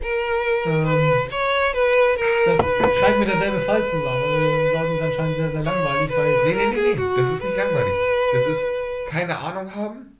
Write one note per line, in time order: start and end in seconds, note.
0.02 0.84 A#4
0.84 1.27 B4
1.31 1.73 C#5
1.73 2.16 B4
2.16 2.60 A#4
2.60 3.25 B4
3.26 3.45 A#4
3.45 5.62 B4
5.65 6.08 C#5
6.09 6.52 B4
6.52 6.74 A#4
6.75 6.96 G#4
6.97 7.40 F#4
7.40 9.11 B4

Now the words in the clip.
ähm, das scheint mir derselbe Fall zu sein. Also den Leuten ist anscheinend sehr, sehr langweilig, weil. Nee, nee, nee, nee. Das ist nicht langweilig. Das ist keine Ahnung haben.